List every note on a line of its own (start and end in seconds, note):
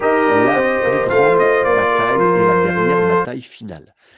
0.00 0.27 D#4
0.00 1.08 G4
0.00 0.52 A#4
0.00 1.09 D#5
0.27 0.54 D4
0.53 0.81 C4
0.53 1.90 C5
0.83 1.10 A#3
1.09 1.64 A3
1.09 3.25 F4
1.09 1.36 F5
1.38 1.64 D#5
1.64 2.16 A#3
1.64 2.18 D5
1.91 2.72 A#4
2.16 3.25 F3
2.16 3.25 C5
2.73 3.25 A4